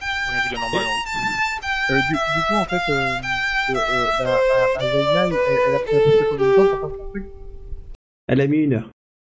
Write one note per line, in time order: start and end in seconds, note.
0.00 0.53 G5
0.55 1.05 A#5
1.05 1.58 A5
1.62 2.13 G5
2.13 2.66 E5
2.68 3.21 F5
3.22 3.74 G5
3.74 4.25 E5
4.25 4.78 C5
4.79 5.30 D5
5.30 5.83 B4
5.86 6.37 A4
6.37 6.90 G4